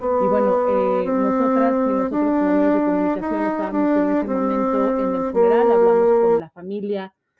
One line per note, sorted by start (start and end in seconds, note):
0.00 1.04 B3
1.04 2.10 C4
2.10 3.18 D4
3.20 3.71 D#4
3.71 4.25 D4
4.27 5.33 C4
5.33 6.40 A#3